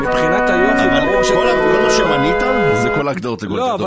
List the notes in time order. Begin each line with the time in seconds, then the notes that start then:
0.00 B3 F#4 D#5
0.55 C#4
1.02 B3 F#4 B4
1.57 A3
2.03 G#3 G#4 F5